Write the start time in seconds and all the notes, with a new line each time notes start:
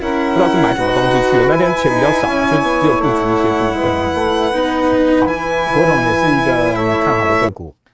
0.00 C#4 E4 A#4 F#5
0.77 D#4 F#4 B4
1.47 E4 G#5
1.87 D#4
2.25 C#4 C#5
2.62 B3
2.98 A3 F#5
3.73 G#3 B4
4.14 A3
4.52 B3 D#4
5.26 E3 E4 G#5
6.74 A3 C#5 E5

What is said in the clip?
不知道是买什么东西去了。那天钱比较少啦，就只有布局一些部分。好，国统也是一个你看好的个股。